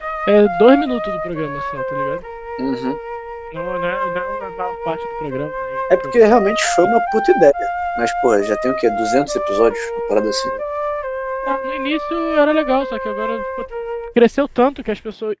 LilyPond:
\new Staff \with { instrumentName = "flute" } { \time 4/4 \tempo 4 = 136 dis''4 f''4 dis''4 cis''4 | c''4 ais'2. | c''2 ais'2 | c''2 dis''4 f''4 |
g''4 f''2 dis''4 | f''4 d''4 ais'4 c''4 | d''4 c''2 d''4~ | d''4 c''2 ais'4 | }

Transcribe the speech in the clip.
é dois minutos do programa só, tá ligado? Uhum. Não, não, é, não é a maior parte do programa. Nem o É porque programa. realmente foi uma puta ideia. Mas, pô, já tem o quê? 200 episódios? Uma parada assim. Ah, no início era legal, só que agora ficou- cresceu tanto que as pessoas.